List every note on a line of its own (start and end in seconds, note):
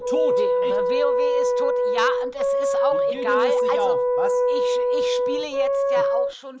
0.00 2.35 B4
2.35 3.14 C#5
3.15 5.50 B4
5.50 6.29 C#5